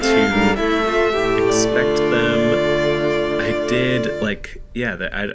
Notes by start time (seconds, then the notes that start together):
0.00 A3 C4 A4 F5
0.30 D3 G3 A#4
0.55 A3 E4 E5
0.86 F4
1.12 A2 G4
1.47 D5
1.71 D3 F4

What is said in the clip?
to expect them. I did like yeah, that I